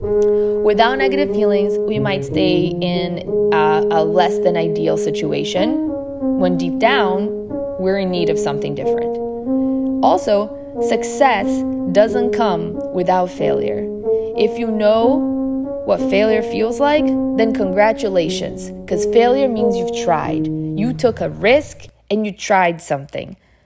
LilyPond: \new Staff \with { instrumentName = "tuba" } { \time 4/4 \tempo 4 = 92 gis4. g8 gis4 cis8 dis8 | f8 fis8 gis2.~ | gis8 dis'8 cis'8 c'4 gis4 cis'8~ | cis'8 gis4 ais4 c'4 cis'8~ |
cis'8 ais4 c'4 gis4 cis'8~ | cis'8 gis4 a8 ais4 c'4 | cis'8 c'8 ais4 c'4 cis'4 | fis4 gis4 ais4 dis4 | }